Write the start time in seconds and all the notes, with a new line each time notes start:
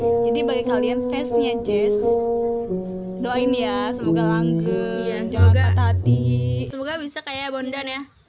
0.00 A#3
0.64 B3
1.30 A#3
1.67 G#3
2.01 A#3
2.68 F#3
3.33 B3
4.02 E3
4.65 F#3
5.35 F#2
6.05 B2